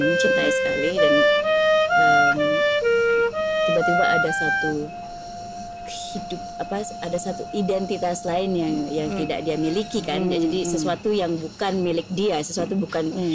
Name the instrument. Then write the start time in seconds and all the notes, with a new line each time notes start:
clarinet
0.00 C5
0.96 D5
1.43 D#5
1.89 F5
2.36 D5
2.82 A#4
3.32 D#5
3.79 F5
4.26 G5
4.73 F5